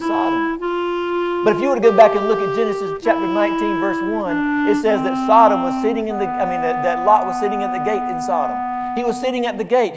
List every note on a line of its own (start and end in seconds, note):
0.00 0.58 E4
0.58 1.80 F4
1.80 3.01 G4
3.01 4.23 E4
4.25 4.84 D4
4.84 6.05 C4
6.06 9.68 B3